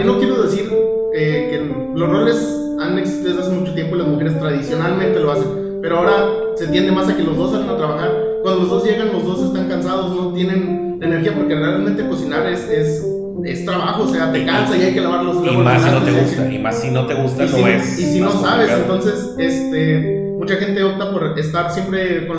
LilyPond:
\new Staff \with { instrumentName = "tuba" } { \time 4/4 \tempo 4 = 90 g4 a4 b8 c'8 d'4~ | d'4 cis'4 d'8 cis'8 b8 a8 | g4 a4 d'4 c'8 ais8 | a4 ais4 c'4 f4 |
f'8 e'8 d'4 c'8 ais8 a8 g8 | f4 c'2 f'8 e'8 | d'8 c'8 ais4 c'4 d'4 | b4 c'4 g2 | }